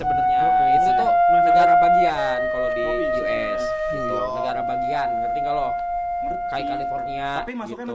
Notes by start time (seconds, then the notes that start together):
0.00 F#5
1.04 F5
2.13 D#5
4.28 F5